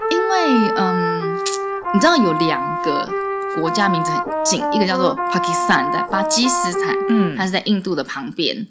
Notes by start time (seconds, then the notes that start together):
0.00 A4
1.20 G4
1.84 F4
3.07 G4
3.65 F4
4.27 D#4
4.58 D4
4.88 C4
5.16 F4
6.11 D#4
6.43 F4
6.72 G4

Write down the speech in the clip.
因为，嗯，你知道有两个。国家名字很近，一个叫做 Pakistan，在巴基斯坦，嗯，它是在印度的旁边。